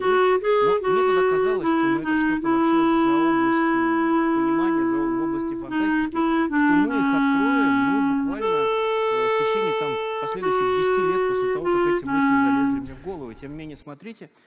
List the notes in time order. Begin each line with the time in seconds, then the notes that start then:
0.00 F#4
0.41 G#4
0.81 F#4
1.60 E4
2.01 D#4
2.40 E4
5.68 D#4
6.12 E4
6.49 D4
6.86 C#4
8.38 A4
10.39 F#4
11.61 F4
12.03 C#4